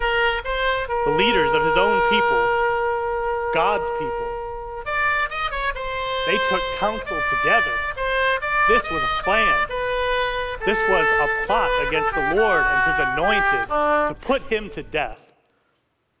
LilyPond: \new Staff \with { instrumentName = "oboe" } { \time 4/4 \tempo 4 = 136 ais'4 c''4 ais'2~ | ais'1~ | ais'2. d''4 | dis''8 cis''8 c''2. |
d''2 c''4 d''4 | dis''4 d''4 b'2 | a'2 b'4 a'8 g'8 | fis'2 g'4 d'4 | }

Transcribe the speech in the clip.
The leaders of his own people, God's people, they took counsel together. This was a plan. This was a plot against the Lord and his anointed to put him to death